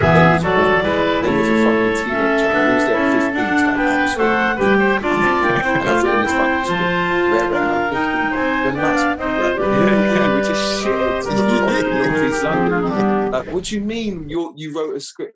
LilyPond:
<<
  \new Staff \with { instrumentName = "clarinet" } { \time 4/4 \tempo 4 = 144 e''4 d''2 cis''4~ | cis''4 e''2. | fis''4 g''4 fis''4 g''4 | a''4 g''4 f''8 g''4. |
a''2 f''4 g''4 | gis''4 g''8 f''8 dis''4 d''4~ | d''2 dis''4 d''4 | c''4 ais'4 gis'4 g'4 | }
  \new Staff \with { instrumentName = "oboe" } { \time 4/4 gis'4 a'4 b'4 a'4~ | a'1~ | a'4 b'4 c''4 b'8 c''8 | d''4. c''4 d''8 c''4~ |
c''2 ais'2 | c''4 d''4 c''4 b'4~ | b'2 c''4 ais'4~ | ais'8 gis'4 g'4 f'16 dis'16 d'4 | }
  \new Staff \with { instrumentName = "clarinet" } { \time 4/4 b4 fis'4 e'2~ | e'4 cis'4 d'4 e'4 | d'2 a'4 g'4 | f'4. e'8 f'4 e'4 |
f'2. dis'4~ | dis'4 d'4 dis'8 f'8 g'4~ | g'2.~ g'8 f'8 | dis'4.~ dis'16 cis'16 c'8 d'16 c'16 b4 | }
  \new Staff \with { instrumentName = "double bass" } { \time 4/4 e4 fis4 gis4 a4~ | a2 b4 cis'4 | d'4 b4 a4 g4 | d'8 c'8 ais8 c'8 a8 ais8 c'4 |
f4 f'4 d'4 dis'4 | c'4 b4 c'4 g4~ | g2 c'4 g4 | gis4 dis4 f4 g4 | }
>>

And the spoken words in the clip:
Ben was born with that. Ben was a fucking Mm. teenager. And we was there at 15. He's going, nah, this is what we're gonna do. I'm gonna do and I've written this fucking script. And I'm thinking, you're nuts, bro. Like who Yeah, are we? yeah. We're just shitheads from Yeah. fucking Northeast London. Yeah. Like, what do you mean you you wrote a script?